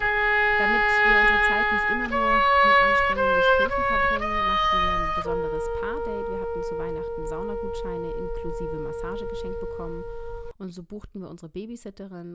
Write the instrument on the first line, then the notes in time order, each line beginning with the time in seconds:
oboe
0.00 G#4
2.11 C#5
3.16 C5
3.68 C#5
4.20 D#5
5.25 A#4